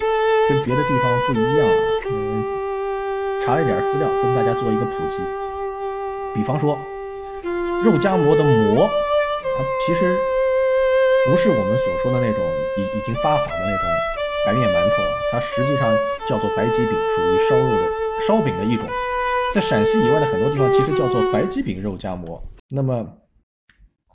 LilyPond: \new Staff \with { instrumentName = "violin" } { \time 4/4 \tempo 4 = 89 a'4 b'4 a'4 g'4~ | g'1~ | g'2. f'4 | a'4 d''4 c''2~ |
c''2.~ c''8 d''8 | e''4 d''2 cis''4 | a'1 | b'4 a'4. g'8 fis'4 | }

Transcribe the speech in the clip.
跟别的地方不一样啊？嗯，查了一点资料，跟大家做一个普及。比方说，肉夹馍的馍，它其实。不是我们所说的那种已已经发好的那种白面馒头啊，它实际上叫做白吉饼，属于烧肉的烧饼的一种。在陕西以外的很多地方，其实叫做白吉饼肉夹馍。那么